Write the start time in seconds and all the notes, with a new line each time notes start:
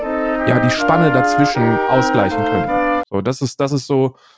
0.00 C4 D#4 A4 D#5
0.38 G4
0.76 D4 F4 A#4 F5
1.16 G#4
1.53 D#4 G4 A#4 G5
1.90 C4 D#4
2.29 A3 C5 F5
2.65 B3 D4 D5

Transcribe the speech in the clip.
ja, die Spanne dazwischen ausgleichen könnten. So, das ist, das ist so